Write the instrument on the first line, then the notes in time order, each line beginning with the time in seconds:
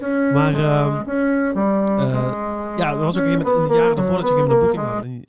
bassoon
0.00 C#4
0.52 G#3
1.05 C#4
1.54 G3
2.13 G#3
3.12 C#4
3.43 B3
3.68 A#3
3.96 F#3
4.21 B3
4.47 A#3
4.75 G#3